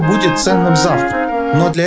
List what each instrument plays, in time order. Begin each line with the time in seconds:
0.00 bassoon G#3, clarinet D#4, oboe C5, flute G#5
0.42 bassoon A#3, clarinet C#4, flute F#5
0.48 oboe A#4
0.65 bassoon C4, clarinet D#4
0.87 bassoon C#4, clarinet F4, oboe G#4, flute F5
1.09 bassoon C4, clarinet D#4
1.27 bassoon A#3, clarinet C#4, oboe A#4